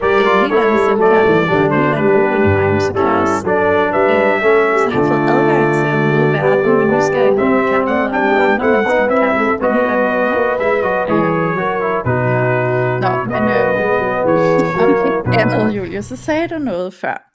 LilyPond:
<<
  \new Staff \with { instrumentName = "trumpet" } { \time 4/4 \tempo 4 = 122 d''4 cis''4 d''4. c''8 | b'2 a'4 d''4 | e''2 d''2~ | d''2. e''4 |
fis''8 g''4 fis''4 e''4 dis''8~ | dis''4. e''8 dis''8 cis''4.~ | cis''8 b'2 cis''8 dis''4~ | dis''4 cis''2 b'4 | }
  \new Staff \with { instrumentName = "horn" } { \time 4/4 ais'4 a'2 g'8 fis'8 | g'2 e'4 a'4 | b'4 a'8 g'8 f'2 | fis'4 g'2. |
d''8 g'4 c''8 b'4 a'8 b'8~ | b'2.~ b'8 ais'8~ | ais'8 fis'2~ fis'8 b'4~ | b'4 gis'4 fis'8 e'8 dis'4 | }
  \new Staff \with { instrumentName = "trombone" } { \time 4/4 g'8 f'8 e'4 a4 d'4~ | d'2 cis'4 d'4~ | d'4 cis'4 a2~ | a4 b8 c'8 d'8 b8 c'4~ |
c'8 d'4 e'8 dis'8 e'4 fis'8~ | fis'4. e'8 fis'8 gis'4 fis'8 | e'8 dis'2 e'8 fis'4 | b2 ais4 fis4 | }
  \new Staff \with { instrumentName = "tuba" } { \time 4/4 g4 a8 g8 fis8 e8 d4 | g4 g,4 g4 fis4 | g4 a4 d2~ | d4 g8 a8 b8 g8 c'4~ |
c'4 b8 a8 b8 c'4 b8~ | b4 ais8 gis8 fis8 e4 fis8~ | fis8 b,2~ b,8 b8 ais8 | gis8 fis8 e4 fis4 b,4 | }
>>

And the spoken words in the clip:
en helt anden selvkærlighed og en helt anden ro ind i mig, så kan jeg også øh, så har jeg fået adgang til at møde verden med nysgerrighed og med kærlighed, og møde andre mennesker med kærlighed på en helt anden måde. Ikke? Øh, ja, nå, men øh, om ikke andet, Julie, så sagde du noget før.